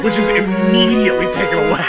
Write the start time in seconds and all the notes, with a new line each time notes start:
0.00 G#3 G#4 B4 F5
0.43 F#3 F#4 A#4
0.50 C#5
0.89 B3 B4 D#5
1.33 A#3 G#4 F5
1.54 G#3